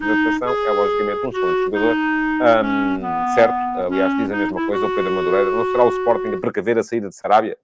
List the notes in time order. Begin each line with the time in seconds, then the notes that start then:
0.00 D#4
0.44 G#4
1.30 F#4
1.71 D#4
2.58 C#4
2.99 B3
3.87 C#4
4.29 D#4
4.53 E4
4.71 F#4